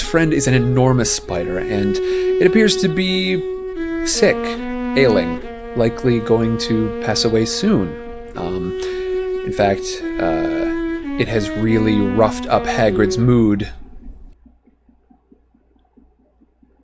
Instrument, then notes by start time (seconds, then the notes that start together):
viola
0.03 G#4
1.27 F#4
3.76 E4
4.15 A#3
4.57 B3
5.42 A#3
8.34 F#4
10.01 E4
11.03 C#4
11.27 D#4
11.67 B3
12.51 A#3
12.88 F#3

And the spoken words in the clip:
friend is an enormous spider, and it appears to be sick, ailing, likely going to pass away soon. Um, in fact, uh, it has really roughed up Hagrid's mood.